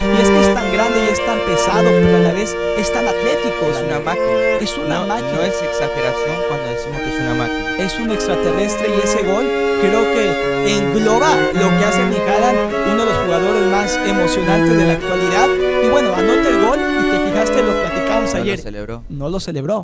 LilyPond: <<
  \new Staff \with { instrumentName = "violin" } { \time 4/4 \tempo 4 = 104 d''4 f''4 d''4 c''8 d''8~ | d''2. c''4 | d''1 | g''2 dis''2 |
f''2. fis''4 | f''4 dis''4 e''4 fis''4~ | fis''4 gis''4 fis''4 d''4 | e''4 fis''4 e''2 | }
  \new Staff \with { instrumentName = "violin" } { \time 4/4 ais'4 c''4. ais'8 a'4 | ais'2. c''4 | ais'1~ | ais'2 gis'4 c''4 |
cis''2.~ cis''8 c''8 | cis''4 c''4 cis''2 | b'2 cis''4 b'4 | a'8 g'8 fis'4 b'4 cis''4 | }
  \new Staff \with { instrumentName = "viola" } { \time 4/4 g'4 f'2.~ | f'1~ | f'1 | dis'2. gis'4~ |
gis'2. fis'4 | gis'2. fis'4 | dis'4 e'4 fis'2 | e'4 d'2 cis'4 | }
  \new Staff \with { instrumentName = "cello" } { \time 4/4 g4 a4 ais4 f4 | ais2. a4 | ais1 | dis'2 c'4 gis4 |
cis'2 cis4 dis4 | f8 fis8 gis4 cis'8 b8 ais4 | b4 e4 ais4 b4 | cis'4 d'4 gis4 ais4 | }
>>